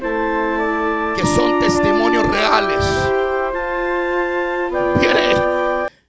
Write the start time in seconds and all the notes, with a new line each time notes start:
0.00 A3 E4 C5 A5
0.58 D5
1.18 D4 F4 A#5
1.76 A5
2.33 E4 G4 G5
2.95 C5
3.52 F4 A5
4.69 B3 D5 G5